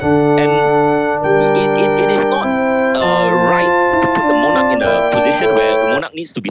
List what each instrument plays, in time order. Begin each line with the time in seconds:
0.00 tuba D3, trombone D4, horn A4, trumpet F#5
1.19 tuba G3, horn A#4, trumpet G5
2.40 tuba C4, trombone E4, horn C5
2.99 tuba F3, trombone F4, trumpet A5
3.61 tuba F4
3.92 tuba E4
4.22 tuba D4, horn D5
4.53 tuba C4
4.79 tuba A#3, trombone E4, trumpet G5
5.12 trombone D4
5.39 tuba A3, trombone E4, horn C#5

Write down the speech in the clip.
And it, it, it is not uh, right to put the monarch in a position where the monarch needs to be